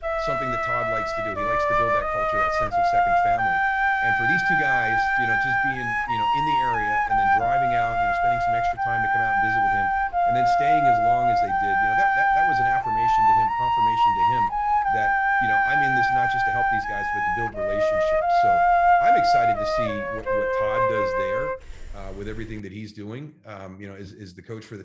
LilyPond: \new Staff \with { instrumentName = "flute" } { \time 4/4 \tempo 4 = 89 e''2 d''4 dis''4 | f''4 g''2.~ | g''8 gis''8 ais''4 gis''8 g''8 f''4~ | f''4 g''2 f''4~ |
f''4 g''2 a''4 | ais''4. gis''8 g''2~ | g''4 gis''4 dis''4 f''4~ | f''4 dis''8 cis''8 c''2 | }